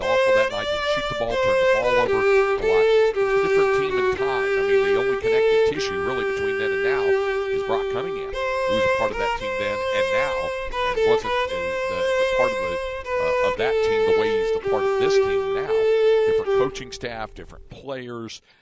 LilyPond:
\new Staff \with { instrumentName = "violin" } { \time 4/4 \tempo 4 = 115 c''4 d''4. c''4 b'8 | g'4 a'4 g'4. fis'8 | g'2 a'4 g'4~ | g'1 |
c''4. ais'8 c''2~ | c''8 b'8 a'8 b'8 c''2~ | c''4 b'4 a'2 | g'2 a'4. g'8 | }